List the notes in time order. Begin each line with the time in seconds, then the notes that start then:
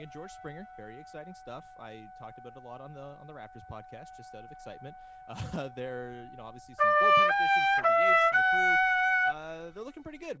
0.00 F#5
6.78 D5
7.29 G5
7.83 E5
8.32 F#5